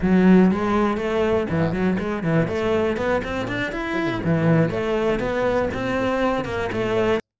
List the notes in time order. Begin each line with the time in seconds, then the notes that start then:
0.02 F#3
0.51 G#3
0.97 A3
1.49 E3
1.72 F#3
1.99 G#3
2.23 E3
2.47 A3
2.97 B3
3.24 C4
3.47 D4
3.72 E4
4.24 E3
4.69 A3
5.19 B3
5.73 C4
6.44 A#3
6.72 A3